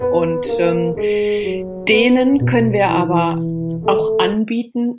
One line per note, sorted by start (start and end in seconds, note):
0.00 0.48 B3
0.48 0.96 A#3
0.96 1.43 G#3
1.43 1.90 F#3
1.90 2.38 B3
2.40 2.86 B2
2.86 3.82 E3
3.84 4.32 A3